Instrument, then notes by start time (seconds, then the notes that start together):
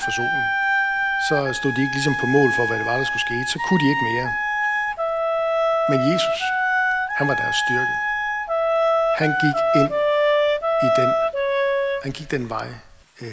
clarinet
0.00 G5
1.44 G#5
3.57 A#5
4.24 G#5
4.97 E5
6.39 F#5
7.08 G#5
8.47 E5
9.19 F#5
9.53 E5
9.89 D5
10.60 E5
11.32 C#5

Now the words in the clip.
for solen. Så stod de ikke ligesom på mål for, hvad det var, der skulle ske. Så kunne de ikke mere. Men Jesus, han var deres styrke. Han gik ind i den, han gik den vej øh,